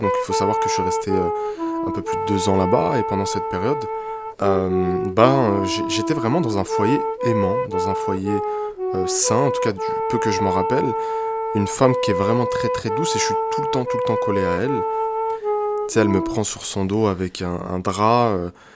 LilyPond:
\new Staff \with { instrumentName = "saxophone" } { \time 4/4 \tempo 4 = 117 b'8 a'4. gis'4 e'4 | a'1~ | a'8 g'8 fis'4 e'2~ | e'4 a'4 b'4 a'4 |
gis'4 fis'4 b'4 a'4~ | a'2. b'4~ | b'4 a'2 b'4~ | b'8 a'4. gis'4 e'4 | }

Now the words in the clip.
Donc il faut savoir que je suis resté un peu plus de deux ans là-bas, et pendant cette période, ben, j'étais vraiment dans un foyer aimant, dans un foyer sain, en tout cas du peu que je m'en rappelle une femme qui est vraiment très très douce et je suis tout le temps, tout le temps collé à elle. Tu sais, elle me prend sur son dos avec un, drap, euh,